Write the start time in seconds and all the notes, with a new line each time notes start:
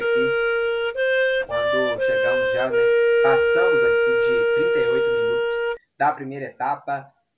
0.00 A#4
0.95 C5
1.49 D5
1.97 C5
2.69 A#4